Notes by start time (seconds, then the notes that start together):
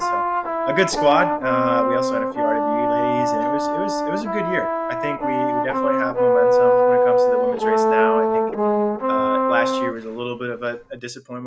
0.00 F4
0.45 E4
0.94 D4
1.40 C4
2.34 D4
4.25 E4
5.19 D4
5.71 C4
6.13 B3
7.57 A3
8.53 G#3
9.00 C4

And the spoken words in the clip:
So a good squad. Uh, we also had a few RWE ladies, and it was it was it was a good year. I think we we definitely have momentum when it comes to the women's race now. I think uh, last year was a little bit of a, a, disappointment